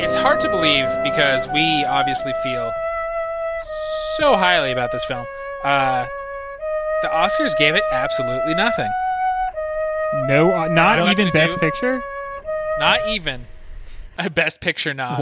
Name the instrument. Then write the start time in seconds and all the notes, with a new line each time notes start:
flute
0.00 D#5
0.72 E5
1.46 F#5
2.18 E5
3.65 D#5
5.12 C#5
6.59 D#5
8.04 E5
8.77 F#5
9.53 D#5
10.21 E5
10.58 D#5
10.95 C#5
12.43 D#5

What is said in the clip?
It's hard to believe because we obviously feel so highly about this film. Uh, the Oscars gave it absolutely nothing. No, uh, not even gonna Best do- Picture. Not even a Best Picture nod.